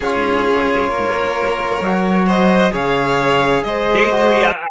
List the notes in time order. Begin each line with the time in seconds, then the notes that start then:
0.00 C#4 F4 G#4 C#5
0.88 A#3 A#4
1.80 F#3 F#4
2.26 C5 D#5
2.71 C#3 G#4 C#5 F5
3.63 G#3 C5 D#5
4.10 F#4